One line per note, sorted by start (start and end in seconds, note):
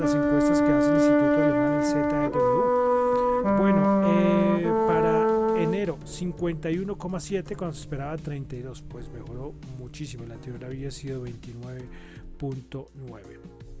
0.00 2.31 D4
2.31 3.42 B3
3.42 4.58 G3
4.63 5.75 A3
5.75 11.52 D3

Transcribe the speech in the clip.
las encuestas que hace el Instituto Alemán, el ZEW. Bueno, eh, para enero 51,7 cuando se esperaba 32, pues mejoró muchísimo. El anterior había sido 29.9.